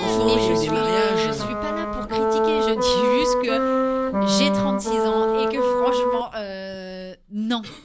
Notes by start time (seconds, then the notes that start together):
0.00 A2
0.66 A3
1.38 G#3
2.09 A3
2.75 B3
3.47 C4
4.12 G3
4.84 A3
5.53 B3